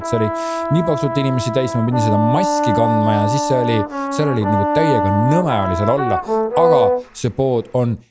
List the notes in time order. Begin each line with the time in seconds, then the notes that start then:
0.00 E4
1.90 D4
3.89 C#4
4.43 D4
5.48 E4
5.97 F#4
6.26 A3
6.50 B3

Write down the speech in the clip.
et see oli nii paksult inimesi täis, ma pidin seda maski kandma ja siis see oli, seal oli nagu täiega nõme oli seal olla. aga see pood on